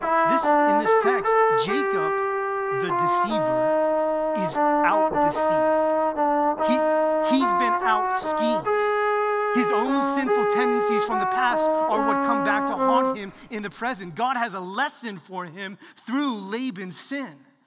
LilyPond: \new Staff \with { instrumentName = "trombone" } { \time 4/4 \tempo 4 = 146 e'4 d'4 a'8 g'8 a'4 | g'2. f'4 | dis'2. d'4 | dis'8 d'8 dis'2 d'4 |
dis'2 f'4 fis'4 | dis'4 gis'2. | cis'4 gis'2 fis'4 | dis'4 cis'2 c'4 | }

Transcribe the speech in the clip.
this, in this text, Jacob, the deceiver, is out deceived. He, he's been out schemed. His own sinful tendencies from the past are what come back to haunt him in the present. God has a lesson for him through Laban's sin.